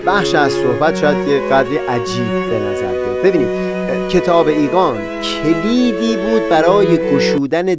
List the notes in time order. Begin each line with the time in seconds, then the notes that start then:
0.00 C#3 F4 G#4 C#5
0.82 F#3 F#4 A#4
1.25 G#3 B4
1.64 A#3 C#5
2.06 F#3
2.48 B3 D#5
2.87 B4
3.30 F#3
4.12 A3
4.93 G#3 E4 E5
5.76 A3 A4 C#5
6.58 E3 G#4 B4
7.01 F#3 A4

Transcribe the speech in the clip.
بخش از صحبت شاید یه قدری عجیب به نظر بیاد. ببینید کتاب ایگان کلیدی بود برای گشودن